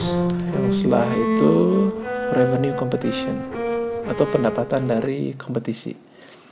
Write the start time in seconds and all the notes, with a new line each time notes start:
0.00 F3
0.51 G3
1.01 A3
2.02 B3
3.01 C4
3.53 A#3
4.04 G#3